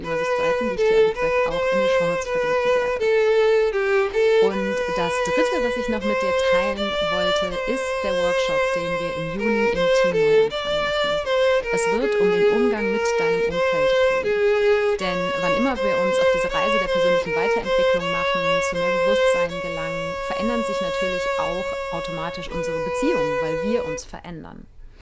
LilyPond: \new Staff \with { instrumentName = "violin" } { \time 4/4 \tempo 4 = 80 b'4 a'8 b'8 c''4 b'4 | a'4 g'8 a'8 b'2 | c''4 d''4 c''2~ | c''8 ais'8 c''8 a'8 d''4 c''8 ais'8 |
gis'4 ais'4 c''4 gis'4 | cis''4 c''4 cis''8 c''8 ais'8 c''8 | cis''4 c''4 cis''2~ | cis''2 b'2 | }